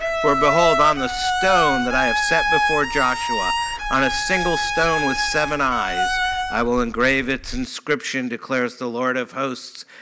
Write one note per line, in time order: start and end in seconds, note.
0.00 0.95 E5
0.96 1.89 F#5
1.89 2.82 G#5
2.82 3.77 A#5
3.78 5.69 G#5
5.71 6.66 F#5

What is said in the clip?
For behold, on the stone that I have set before Joshua, on a single stone with seven eyes, I will engrave its inscription, declares the Lord of hosts,